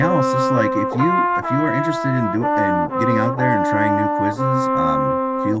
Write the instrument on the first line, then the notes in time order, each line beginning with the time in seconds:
trombone
0.00 C4
0.99 F4
1.43 E4
2.41 D4
2.89 C4
3.39 D4
4.36 C4